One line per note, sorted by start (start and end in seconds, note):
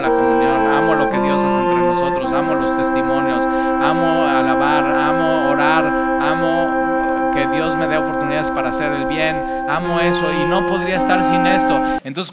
0.00 0.55 A#3
0.00 1.09 E4
0.00 11.98 C5
0.00 1.10 G5
0.55 1.09 A3
1.09 1.64 G3
1.09 2.20 F4
1.09 2.20 A5
1.64 2.18 F3
2.20 9.83 C4
2.20 9.81 E4
2.20 9.82 G5
9.81 10.92 F3
9.81 10.90 F4
9.81 10.91 G#5
10.92 11.98 C4
10.92 11.98 D#4
10.92 11.98 G5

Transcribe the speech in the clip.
la comunión, amo lo que Dios hace entre nosotros, amo los testimonios, amo alabar, amo orar, amo que Dios me dé oportunidades para hacer el bien, amo eso y no podría estar sin esto. Entonces